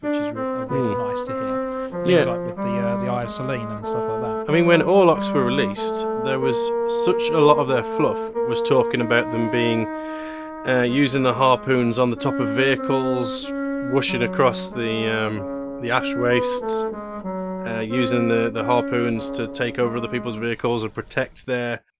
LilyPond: \new Staff \with { instrumentName = "bassoon" } { \time 4/4 \tempo 4 = 94 d'8 c'8 b4 c'4 f4 | g4 gis4 a4 fis4 | g4 a4 ais2 | a4 ais4 dis'2~ |
dis'4 gis2 cis'4 | c'4 cis'4 fis4 gis4 | cis4 cis'8 b8 a8 gis8 fis4 | c'4 cis'4 cis4 gis4 | }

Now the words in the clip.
which is re- uh, really nice to hear. Things Yeah. like with the uh, the eye of selene and stuff like that. I mean, when Orlocks were released, there was such a lot of their fluff was talking about them being uh, using the harpoons on the top of vehicles, whooshing across the um, the ash wastes, uh, using the, the harpoons to take over other people's vehicles and protect their